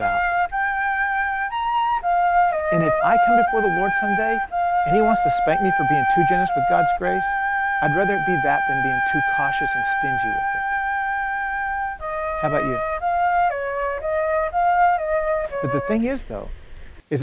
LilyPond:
\new Staff \with { instrumentName = "flute" } { \time 4/4 \tempo 4 = 120 f''4 g''2 ais''4 | f''4 dis''4 f''4 g''4~ | g''4 f''2 g''4~ | g''4 f''4 g''2~ |
g''1~ | g''1 | dis''2 f''4 cis''4 | dis''4 f''4 dis''4 cis''4 | }